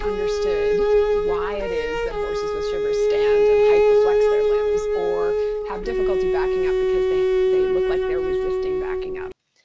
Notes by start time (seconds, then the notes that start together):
0.00 G#4
1.60 A#4
2.11 G#4
5.84 F#4